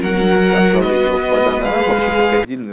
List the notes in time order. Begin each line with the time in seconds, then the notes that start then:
0.00 F#3 F#4 A#4 F#5
0.80 B3 B4 D#5
1.62 G#3 G#4 F5